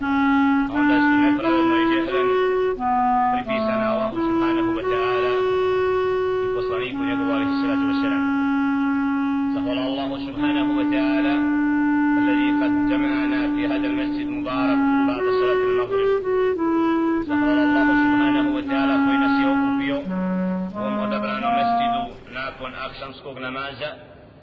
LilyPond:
\new Staff \with { instrumentName = "clarinet" } { \time 4/4 \tempo 4 = 87 cis'4 d'4 e'4 fis'4 | b4 a4 e'4 fis'4~ | fis'2 cis'2~ | cis'2. d'4~ |
d'1~ | d'4 cis'4 fis'4 g'8 fis'8 | e'4 d'2 cis'4~ | cis'4 fis4 gis4 ais4 | }